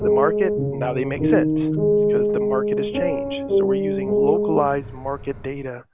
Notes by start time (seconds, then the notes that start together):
0.00 G#3
0.57 C#3
1.19 D#3
1.76 G#3
2.93 C#4
3.49 G3
4.06 G#3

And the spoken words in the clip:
the market. Now they make sense because the market has changed. So we're using localized market data